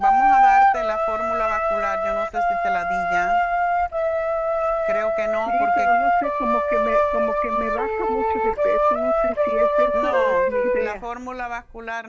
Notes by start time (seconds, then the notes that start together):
0.00 G5
0.74 E5
2.33 F5
3.91 E5
5.46 F5
6.22 D5
7.77 A4
8.56 D5
8.95 E5
9.36 D5
10.12 C5
10.50 B4